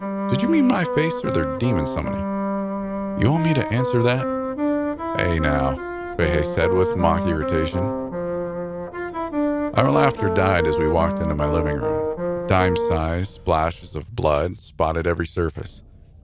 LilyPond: \new Staff \with { instrumentName = "bassoon" } { \time 4/4 \tempo 4 = 148 g2 b4 c'4 | c4 g2.~ | g16 dis'4 b4 c'4 d'8.~ | d'16 e'4 c'4 f'4 f8.~ |
f16 ais4 g4 c'8. c4 | f2 f'8 e'8 d'4 | c'8 ais8 a4 ais4 g4 | d4 dis4 f4 ais4 | }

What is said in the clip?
did you mean my face or their demon summoning? You want me to answer that? Hey now, Fahey said with mock irritation. Our laughter died as we walked into my living room. Dime sized splashes of blood spotted every surface.